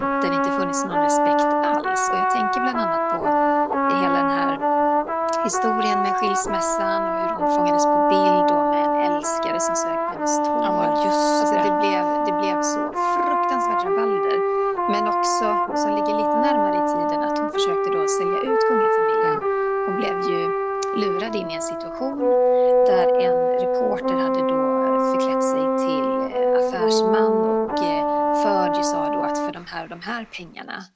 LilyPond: \new Staff \with { instrumentName = "trombone" } { \time 4/4 \tempo 4 = 65 cis'4 d'4 fis'4 e'8 d'8 | cis'4 d'8 e'8 fis'4 e'4 | d'2 e'4 d'4~ | d'2 f'4 g'4 |
f'4 d'2 g'4 | a'4 g'2 e'4 | b2 c'2~ | c'8 b8 a4 d'2 | }